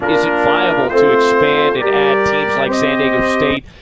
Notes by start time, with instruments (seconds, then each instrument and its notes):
0.00 tuba A#3, trombone D4, horn F4, trumpet A#4
0.89 tuba A3, trombone C4, trumpet C5
1.76 tuba G3, trombone G4, horn A#4, trumpet D5
2.67 tuba C4, horn C5, trumpet D#5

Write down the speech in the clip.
Is it viable to expand and add teams like San Diego State